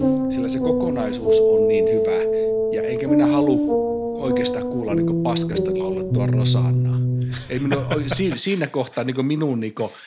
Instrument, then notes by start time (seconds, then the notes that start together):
tuba
0.00 C4
0.60 B3
1.23 A3
3.06 D4
3.67 A#3
4.27 B3
4.89 E3
5.54 F#3
6.09 B2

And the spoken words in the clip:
sillä se kokonaisuus on niin hyvä, ja enkä minä halua oikeastaan kuulla niin paskasta laulettua Rosannaa. Ei minun, siinä kohtaa niin minun niin